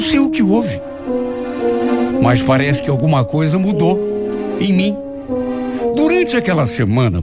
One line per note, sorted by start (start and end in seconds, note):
0.00 0.53 D#4
0.53 1.06 C#4
1.06 1.59 B3
1.59 2.11 A#3
2.12 2.65 C4
2.67 3.70 C#4
3.70 4.75 G#3
4.75 5.27 C#4
5.28 5.78 B3
5.78 6.83 A#3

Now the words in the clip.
sei o que houve. Mas parece que alguma coisa mudou em mim. Durante aquela semana,